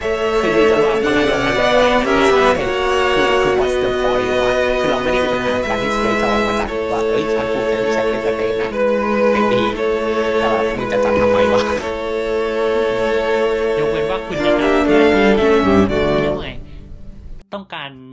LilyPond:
<<
  \new Staff \with { instrumentName = "violin" } { \time 4/4 \tempo 4 = 117 e''2 fis''2 | e''4 fis''2 dis''4~ | dis''2. e''4~ | e''4 cis''2.~ |
cis''4 b'2 cis''4~ | cis''4 b'2 cis''4~ | cis''1 | d''8 e''8 f''4 e''4 d''4 | }
  \new Staff \with { instrumentName = "violin" } { \time 4/4 cis''2 d''2 | ais'8 b'8 cis''2 b'4~ | b'1~ | b'4 a'2.~ |
a'4 b'2 a'4~ | a'4 b'2 a'4~ | a'1 | f'8 g'8 a'4. g'8 fis'4 | }
  \new Staff \with { instrumentName = "viola" } { \time 4/4 a'2. b'4 | g'4 fis'2.~ | fis'2. e'4~ | e'1~ |
e'1~ | e'1~ | e'1 | d'2 cis'4 a4 | }
  \new Staff \with { instrumentName = "cello" } { \time 4/4 a2 d'8 cis'8 b4 | cis'8 b8 ais2 b4~ | b2. gis4~ | gis4 a2.~ |
a4 gis2 a4~ | a4 gis2 a4~ | a1 | ais4 a8 g8 a8 g,8 d4 | }
>>